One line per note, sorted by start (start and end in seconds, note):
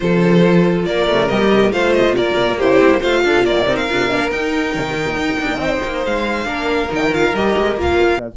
0.00 0.86 F3
0.00 1.29 F4
0.00 0.88 A4
0.00 0.84 C5
0.85 1.06 A#3
0.85 1.72 A#4
0.85 1.28 D5
1.06 1.27 A3
1.28 1.72 G3
1.28 1.72 G4
1.28 1.71 D#5
1.72 2.15 A3
1.72 2.58 F4
1.72 2.15 C5
1.72 1.93 F5
1.93 2.14 D#5
2.16 2.81 A#3
2.16 2.58 A#4
2.16 2.59 D5
2.58 3.00 E4
2.58 3.00 G4
2.58 3.02 C5
2.81 2.89 C4
2.89 3.00 A#3
3.00 3.23 A3
3.00 3.65 F4
3.00 3.21 C5
3.00 3.45 F5
3.23 3.44 D4
3.23 3.44 A4
3.44 3.65 A#3
3.44 5.60 A#4
3.44 3.76 D5
3.67 3.89 C4
3.67 3.88 D#4
3.76 4.30 F5
3.89 4.11 D4
3.89 4.10 F4
4.10 4.31 A#3
4.10 4.31 D4
4.31 4.74 D#4
4.31 6.45 D#4
4.31 6.04 G5
4.74 5.16 D#3
5.16 5.37 D#4
5.39 5.57 D4
5.57 5.78 C4
5.57 6.47 C5
5.84 6.05 A#3
6.05 6.45 G#3
6.05 6.91 F5
6.45 6.88 A#3
6.45 6.88 D4
6.45 8.19 A#4
6.89 7.33 D#3
6.89 7.11 D#4
6.89 7.14 G5
7.12 7.34 F4
7.12 7.35 F5
7.33 7.55 G3
7.33 7.77 G4
7.33 7.78 D#5
7.56 7.76 G#3
7.76 8.19 A#3
7.76 8.19 F4
7.76 8.19 F5